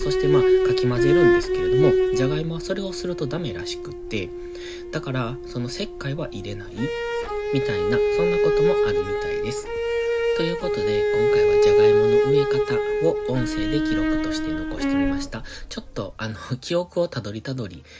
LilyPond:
\new Staff \with { instrumentName = "viola" } { \time 4/4 \tempo 4 = 126 fis'2 f'4 fis'4~ | fis'4 f'2.~ | f'1~ | f'2~ f'16 ais'4 gis'8.~ |
gis'1~ | gis'16 ais'2 gis'4.~ gis'16~ | gis'1 | dis'2. cis'4 | }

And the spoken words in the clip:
そしてまあ、かき混ぜるんですけれども、じゃがいもはそれをするとダメらしくって、だから、その石灰は入れない、みたいな、そんなこともあるみたいです。ということで、今回はじゃがいもの植え方を音声で記録として残してみました。ちょっと、あの、記憶をたどりたどり